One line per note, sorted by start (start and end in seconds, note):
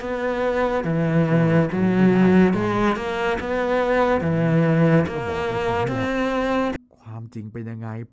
0.00 0.84 B3
0.84 1.68 E3
1.72 2.54 F#3
2.54 2.96 G#3
2.96 3.38 A#3
3.40 4.21 B3
4.21 5.05 E3
5.06 5.87 A#3
5.87 6.72 C4